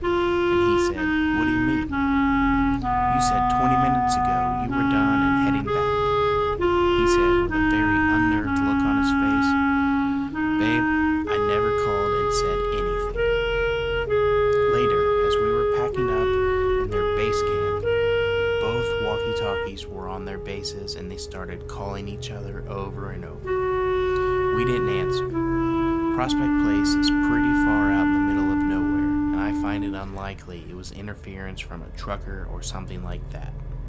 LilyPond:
\new Staff \with { instrumentName = "clarinet" } { \time 4/4 \tempo 4 = 64 f'4 dis'4 cis'4 b4~ | b4 cis'4 gis'4 f'4 | dis'4 cis'2 dis'4 | gis'2 ais'4 gis'4~ |
gis'4 fis'4 gis'4 ais'4~ | ais'4 gis'2.~ | gis'4 fis'2 e'4 | d'1 | }